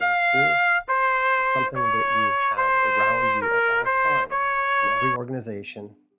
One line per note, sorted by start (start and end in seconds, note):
0.00 0.84 F5
0.88 1.73 C5
1.74 2.56 C#5
2.56 3.41 C5
3.41 3.84 A#4
3.85 4.27 C5
4.30 5.16 C#5